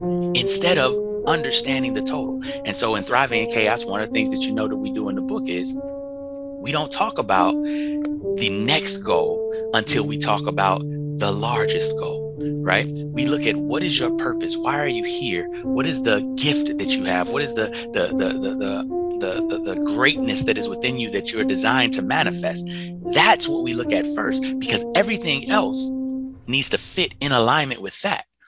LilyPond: \new Staff \with { instrumentName = "tuba" } { \time 4/4 \tempo 4 = 73 f8 g8 gis8 ais8 c'4 cis'4 | ais4 c'2 cis'4~ | cis'4 d'4 g4 a4 | d2 a4 d4 |
d'4 e'4 f'4 c'4 | d'8 c'8 ais4 c'4 f'8 e'8 | d'8 c'8 ais4 c'4 f4 | f'8 e'8 d'8 c'8 ais4 c'4 | }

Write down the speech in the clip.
instead of understanding the total. And so in Thriving in Chaos, one of the things that you know that we do in the book is we don't talk about the next goal until we talk about the largest goal right? We look at what is your purpose? Why are you here? What is the gift that you have? What is the the the the, the the, the, the greatness that is within you that you're designed to manifest? That's what we look at first because everything else needs to fit in alignment with that.